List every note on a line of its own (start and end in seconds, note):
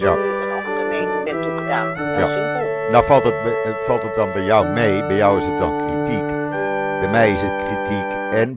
0.00 0.97 G3
0.00 0.65 G4
0.00 0.63 B4
0.00 1.29 D5
0.63 1.28 D4
0.63 1.29 A4
0.97 1.30 F#3
1.28 1.95 E3
1.28 1.93 G4
1.28 1.63 B4
1.28 1.95 E5
1.63 1.96 C#5
1.95 2.60 D3
1.95 5.20 A4
1.95 2.62 D5
1.95 2.60 F#5
2.60 4.56 A3
2.60 4.57 C#5
2.60 4.55 E5
4.57 5.21 D3
4.57 5.22 D5
4.57 6.51 F#5
5.20 8.46 D4
5.20 5.87 D4
5.20 6.50 A4
5.87 6.52 D3
6.50 8.46 G3
6.50 8.45 B4
6.50 8.46 G5